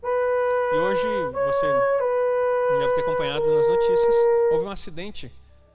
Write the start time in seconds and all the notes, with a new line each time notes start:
0.02 B4
1.33 C#5
1.99 B4
3.34 A#4